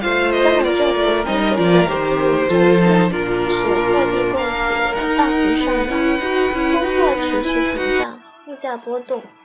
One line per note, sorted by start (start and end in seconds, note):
0.00 0.65 A3
0.00 1.25 F4
0.00 0.64 C5
0.00 0.31 F5
0.31 0.62 D#5
0.63 0.94 A#3
0.63 2.48 A#4
0.63 1.25 D5
0.94 1.25 A3
1.25 1.58 G3
1.25 1.56 D#4
1.25 1.56 D#5
1.56 1.85 F3
1.56 1.86 F4
1.56 1.88 D5
1.85 2.47 D#3
1.85 2.49 G4
1.85 3.11 C5
2.48 3.12 F3
2.48 2.80 F4
2.48 3.10 A4
2.81 3.09 D#4
3.09 4.35 A#2
3.09 4.94 D4
3.09 4.34 F4
3.09 4.35 A#4
4.34 4.97 A#3
4.34 5.57 A#4
4.34 4.94 F5
4.94 5.88 D#4
4.94 5.60 D#4
4.94 7.41 F#5
5.59 5.89 B3
5.59 8.04 B4
5.89 6.19 C#4
5.89 6.20 E4
6.19 6.50 D#4
6.19 6.52 F#4
6.52 6.81 C#4
6.52 6.83 E4
6.81 7.12 D#4
6.81 7.14 F#4
7.14 7.44 B3
7.14 7.42 D#4
7.42 7.73 E4
7.42 7.75 E4
7.42 7.77 G#5
7.76 8.04 D#4
7.76 8.04 F#4
7.76 8.04 F#5